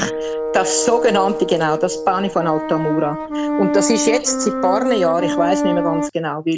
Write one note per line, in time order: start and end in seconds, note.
0.00 2.34 D#3
2.36 3.29 D#4
3.29 4.23 D4
4.23 5.16 C4
5.16 6.09 D4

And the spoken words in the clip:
das sogenannte, genau, das Bane von Altamura. Und das ist jetzt seit ein paar Jahren, ich weiß nicht mehr ganz genau wie